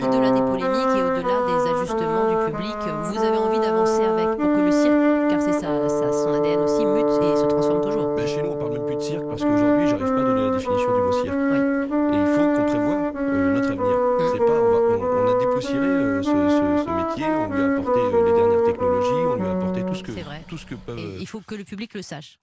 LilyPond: \new Staff \with { instrumentName = "bassoon" } { \time 4/4 \tempo 4 = 96 c4 c'4 b4 a4 | gis4 a2 d'4~ | d'4 d2.~ | d2. d'4 |
c'4 b4 cis'4 d'4~ | d'4 cis'4 b4 ais4 | b4 cis'4 d'4 e'8 dis'8 | cis'8 b8 ais4 b4 fis4 | }